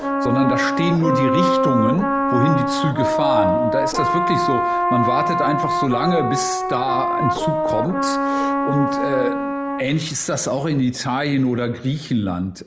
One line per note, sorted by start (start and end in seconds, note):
0.00 0.98 C#4
0.99 1.97 C4
1.99 2.94 C#4
2.94 3.93 D#4
3.95 5.89 F4
5.89 6.86 F#4
6.86 7.35 F4
7.39 7.88 D#4
7.88 9.85 C#4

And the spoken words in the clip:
sondern da stehen nur die Richtungen, wohin die Züge fahren. Und da ist das wirklich so, man wartet einfach so lange, bis da ein Zug kommt. Und äh, Ähnlich ist das auch in Italien oder Griechenland.